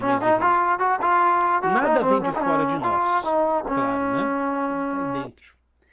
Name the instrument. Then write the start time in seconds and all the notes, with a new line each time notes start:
trombone
0.01 C#4
0.21 D#4
0.40 F4
0.79 F#4
1.01 F4
1.62 F#4
1.84 D#4
2.01 C4
2.21 C#4
2.35 C#4 D#4
2.83 F4
3.23 D#4
3.67 C#4